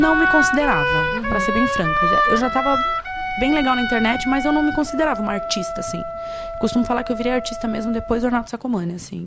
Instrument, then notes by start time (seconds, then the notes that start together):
oboe
0.00 F#4
0.60 B4
1.22 C#5
1.82 D5
2.41 E5
3.04 F#5
4.85 E5